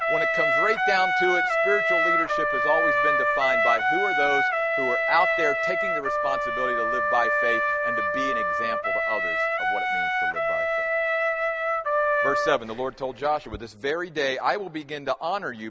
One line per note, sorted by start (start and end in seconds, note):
0.00 0.75 E5
0.76 1.49 F#5
1.49 2.24 E5
2.28 3.40 D5
3.40 3.77 E5
3.78 4.52 F#5
4.52 6.02 E5
6.03 8.83 D5
8.83 9.58 E5
9.58 10.33 F#5
10.35 11.84 E5
11.84 12.59 D5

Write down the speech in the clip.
When it comes right down to it, spiritual leadership has always been defined by who are those who are out there taking the responsibility to live by faith and to be an example to others of what it means to live by faith. Verse 7 The Lord told Joshua, This very day I will begin to honor you